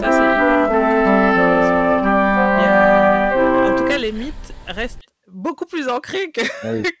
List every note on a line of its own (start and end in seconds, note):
0.00 0.36 C4
0.00 0.35 E4
0.00 0.67 G4
0.00 1.32 E5
0.35 0.67 B3
0.35 0.68 D4
0.67 1.00 A3
0.67 2.32 C4
0.67 2.02 A4
1.04 1.34 G3
1.34 2.00 F3
1.34 2.34 D5
2.01 3.32 G3
2.01 4.00 G4
2.32 2.48 B3
2.32 2.66 C5
2.51 2.66 A3
2.66 3.32 B3
2.66 3.30 D5
3.30 3.98 C3
3.30 4.01 E4
3.30 3.96 C5